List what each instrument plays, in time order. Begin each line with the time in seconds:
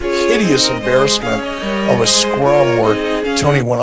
0.00 cello C#4, viola F4, violin G#4 C#5
0.39 cello C4, viola D#4, violin D#5
0.60 violin A#4
0.80 cello G#3, viola G#4, violin C5
1.21 cello C#4, violin C#5 F5
1.43 violin D#5
1.61 cello G3, viola A#4
2.01 cello G#3, viola G#4, violin C5
2.43 cello A#3, viola F4, violin A#4 C#5
2.82 cello C4, viola D#4, violin G#4 D#5
3.22 viola C#4, cello C#4, violin F5
3.45 viola D#4, violin F#5